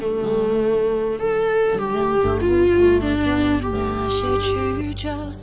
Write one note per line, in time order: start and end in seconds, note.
0.00 1.19 A3
1.19 1.78 A4
1.78 2.38 G4
2.41 3.01 F4
3.01 3.61 D4
3.62 4.81 G4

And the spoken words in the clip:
么？原谅走过的那些曲折，